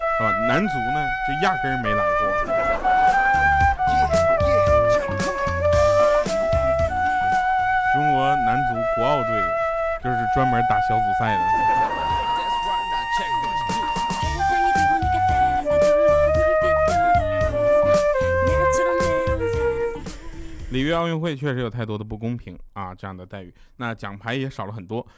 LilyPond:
\new Staff \with { instrumentName = "flute" } { \time 4/4 \tempo 4 = 96 e''4 fis''2 d''4 | e''8 fis''8 g''4 fis''8 e''8 d''4 | cis''4 d''4 e''4 fis''4~ | fis''2 e''2 |
fis''2 a''4 ais''4~ | ais''2. g''4 | fis''4 d''4 dis''4 f''8 dis''8 | d''4 c''2 ais'4 | }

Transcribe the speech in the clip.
是吧？男足呢，就压根儿没来过。中国男足国奥队就是专门打小组赛的。里约奥运会确实有太多的不公平啊，这样的待遇，那奖牌也少了很多。